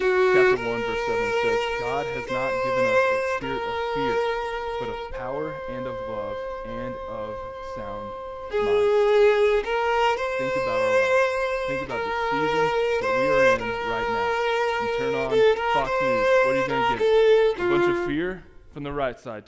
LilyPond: \new Staff \with { instrumentName = "violin" } { \time 4/4 \tempo 4 = 106 fis'4 ais'2. | c''2 ais'2~ | ais'4 c''2.~ | c''2. gis'4~ |
gis'4 ais'4 c''2~ | c''4 ais'2 c''4 | ais'2. a'8 ais'8 | c''4. ais'8 a'4 f'4 | }